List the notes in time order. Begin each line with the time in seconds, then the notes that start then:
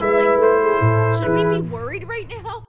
0.00 G#3 E4 B4 E5
0.37 A3 C5
0.61 G#4
0.80 A2 A4
1.21 E3 G#4 B4